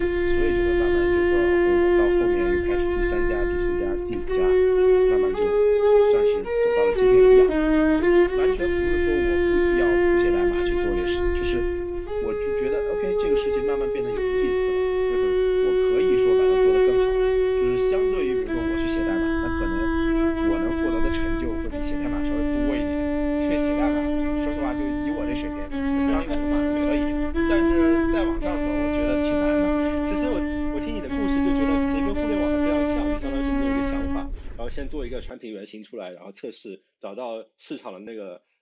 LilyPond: \new Staff \with { instrumentName = "viola" } { \time 4/4 \tempo 4 = 56 f'1 | fis'4 gis'4 ais'8 fis'8 dis'8 f'16 fis'16 | f'2.~ f'16 gis'8.~ | gis'4~ gis'16 fis'2~ fis'8.~ |
fis'4~ fis'16 e'2~ e'8.~ | e'16 d'2.~ d'8. | cis'8 d'4 e'4 d'4.~ | d'4 cis'4 d'4 cis'4 | }